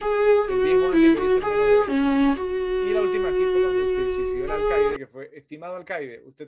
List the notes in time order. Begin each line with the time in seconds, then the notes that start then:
0.01 G#4
0.48 F#4
0.92 E4
1.17 F#4
1.42 G#4
1.88 C#4
2.36 F#4
4.48 G#4